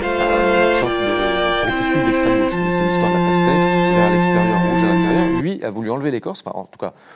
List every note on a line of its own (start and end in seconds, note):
0.00 0.84 A3
0.00 1.67 F4
0.00 0.83 C5
0.00 0.85 F5
0.83 1.67 A#3
0.83 1.66 D5
0.83 2.50 G5
1.68 2.51 C4
1.68 2.53 E4
1.68 5.41 C5
2.50 5.41 F3
2.50 4.61 F4
2.50 5.41 A5
4.62 5.41 E4